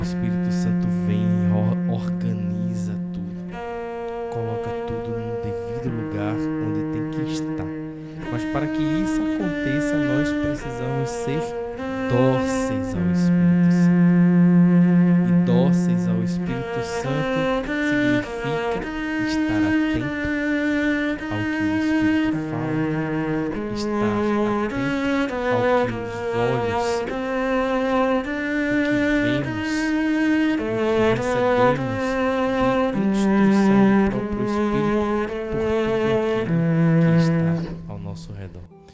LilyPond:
\new Staff \with { instrumentName = "cello" } { \time 4/4 \tempo 4 = 51 f2. ais4~ | ais4 dis2 dis'4 | d'4 ais4 c'4 f4~ | f2 ais8 c'8 d'8 ais8 |
dis'4 d'4 dis'4 dis4 | gis4 cis'8 b8 ais4 c'4 | d'4 dis'4 a8 b8 c'4 | g4 gis4 a4 e4 | }